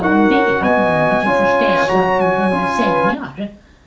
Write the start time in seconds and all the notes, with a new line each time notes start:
0.00 D#4 F#4 A#4 F#5
0.31 C#4
0.62 B3 D#5 G#5
1.25 C#4 F4 C#5
1.87 F#3 F#4 A#5
2.20 G#5
2.51 C#4 F4
2.82 B4